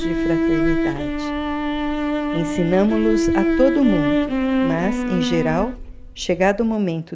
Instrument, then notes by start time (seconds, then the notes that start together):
viola
0.00 E4
0.97 D4
2.89 E4
3.82 D4
4.29 C4
4.80 B3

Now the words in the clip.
de fraternidade. Ensinamo-los a todo mundo, mas, em geral, chegado o momento